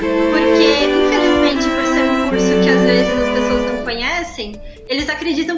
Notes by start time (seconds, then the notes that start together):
0.00 A3 E4 A4 C5
0.74 B3 D4 G4 D5
1.15 F4
1.53 C4 E4 E5
2.30 F#3 A4 D5
3.05 G#3 B3 B4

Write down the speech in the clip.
porque infelizmente por ser um curso que às vezes as pessoas não conhecem, eles acreditam